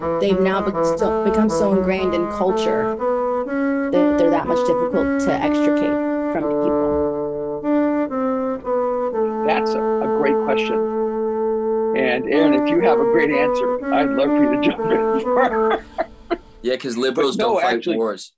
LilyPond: \new Staff \with { instrumentName = "bassoon" } { \time 4/4 \tempo 4 = 122 e8 fis8 gis8 e8 a4 e8 fis8 | gis4 a4 b4 cis'4 | d'4 b4 cis'4 d'4~ | d'4 d2~ d8 d'8~ |
d'8 c'4 b4 a4.~ | a1~ | a4 d'4 ais4 b4 | cis'4 d'4 a4 b8 a8 | }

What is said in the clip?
they've now be- so, become so ingrained in culture that they're that much difficult to extricate from people. That's a, a great question. And Aaron, if you have a great answer, I'd love for you to jump in. yeah, because liberals no, don't fight actually, wars.